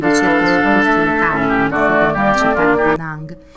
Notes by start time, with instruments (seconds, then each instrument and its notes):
0.00 bassoon D3, clarinet D4, oboe A4, flute F5
0.23 bassoon E3
0.41 bassoon F3
0.63 bassoon G3
0.83 bassoon A3, flute E5
1.29 bassoon A2, clarinet C#4
1.48 oboe G4
1.70 bassoon D3, clarinet A3, oboe F#4, flute D5
2.13 bassoon G3, clarinet A#3, oboe G4
2.34 bassoon A3, clarinet C4
2.54 bassoon A#3, clarinet D4, oboe F4
2.77 clarinet D#4, oboe G4